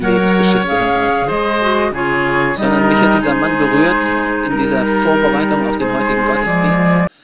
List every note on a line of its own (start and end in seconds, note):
0.00 0.62 F#3
0.00 0.66 A#4
0.00 1.27 C#5
0.00 0.65 F#5
0.62 1.27 C#4
0.62 1.61 G#4
0.62 1.29 F5
1.27 1.91 G#3
1.27 1.91 C5
1.27 1.93 D#5
1.61 1.93 F#4
1.91 2.56 C#3
1.91 2.56 F4
1.91 2.57 G#4
1.91 2.57 C#5
2.56 3.21 G3
2.56 6.43 D#4
2.56 3.21 A#4
2.56 3.22 D#5
3.21 4.50 G#3
3.21 4.50 G#4
3.21 4.50 C5
4.50 5.81 G3
4.50 5.79 A#4
5.79 6.46 G#3
5.79 7.07 G#4
5.79 6.44 C5
6.44 7.07 F3
6.44 7.07 G#3
6.44 7.07 D5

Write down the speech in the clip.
Lebensgeschichte hören heute, sondern mich hat dieser Mann berührt in dieser Vorbereitung auf den heutigen Gottesdienst,